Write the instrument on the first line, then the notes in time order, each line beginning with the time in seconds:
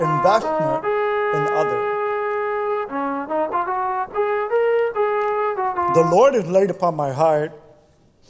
trombone
0.00 F4
0.42 D#4
0.82 G#4
2.88 C#4
3.28 D#4
3.52 F4
3.67 F#4
4.14 G#4
4.50 A#4
4.95 G#4
5.56 F#4
5.75 F4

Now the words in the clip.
investment in others. The Lord has laid upon my heart,